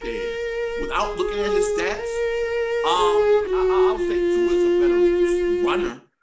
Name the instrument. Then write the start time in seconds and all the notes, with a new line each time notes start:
viola
0.01 A#4
1.00 G#4
1.97 A#4
2.96 G#4
3.46 F#4
3.95 F4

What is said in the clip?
there. Without looking at his stats, um, I, I'll say Tua is a better runner